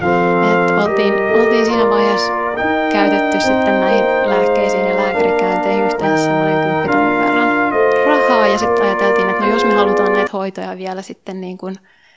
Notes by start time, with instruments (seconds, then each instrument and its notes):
0.00 tuba F3, trombone C4, horn A4, trumpet F5
0.83 tuba G3, trombone G4, horn A#4, trumpet D#5
1.28 tuba A3
1.67 trombone F4, trumpet D5
1.74 tuba A#3
2.56 trombone D#4, tuba D#4, trumpet G5
2.98 tuba D4
3.43 tuba C4, horn C5
3.87 tuba A#3
4.26 tuba G#3, trumpet F5
5.12 tuba A#3, trombone D4, horn A#4
5.98 tuba D#3, trombone D#4, trumpet G5
6.86 tuba D4, trombone F4, trumpet F5
7.71 tuba A3, horn C5, trumpet D#5
8.60 tuba A#3, horn A#4, trumpet D5
9.41 tuba B3, horn G#4, trumpet C5
9.86 trumpet D5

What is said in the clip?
Et oltiin, oltiin siinä vaiheessa käytetty sitten näihin lääkkeisiin ja lääkärikäynteihin yhteensä semmoinen kymppitonnin verran rahaa ja sitten ajateltiin, että no jos me halutaan näitä hoitoja vielä sitten niin kuin